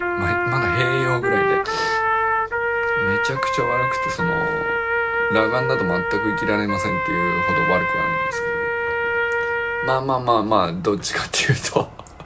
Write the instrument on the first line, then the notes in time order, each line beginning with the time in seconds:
trumpet
0.00 F4
1.22 G4
1.66 A4
2.51 A#4
3.35 C5
4.17 A#4
6.67 C5
8.31 A#4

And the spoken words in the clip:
ままだ併用ぐらいでめちゃくちゃ悪くてその裸眼だと全く生きられませんっていうほど悪くはないんですけどまあまあまあまあどっちかっていうと